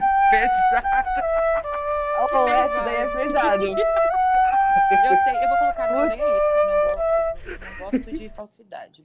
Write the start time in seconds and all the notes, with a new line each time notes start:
0.00 G5
0.39 F#5
0.83 G5
1.03 F#5
1.21 E5
1.63 D5
3.71 E5
4.09 F#5
4.51 G5
5.33 F5
5.75 E5
6.18 D5
6.96 E5